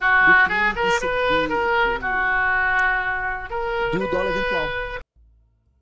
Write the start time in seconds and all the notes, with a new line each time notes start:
0.00 F#4
0.49 G#4
0.75 A#4
1.00 B4
1.49 A#4
2.01 F#4
3.50 A#4
3.99 B4